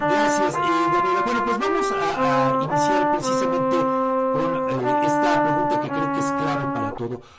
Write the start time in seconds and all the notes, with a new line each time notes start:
0.00 D4
0.54 F4
1.60 G4
2.14 C4
2.70 D4
3.21 C4
4.82 D4
5.87 C#4